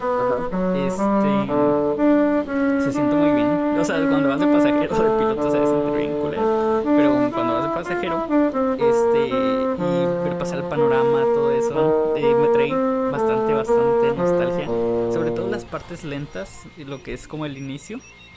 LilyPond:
\new Staff \with { instrumentName = "bassoon" } { \time 4/4 \tempo 4 = 123 b4 fis4 g4 d4 | d'4 cis'4 d'2 | cis'4 d'4 a4 d4~ | d4 a4 d'4 e'4 |
f'8 e'8 d'8 c'8 ais4 c'4 | f2 ais2 | dis4 ais4 c'4 a4 | ais4 f4 ais,2 | }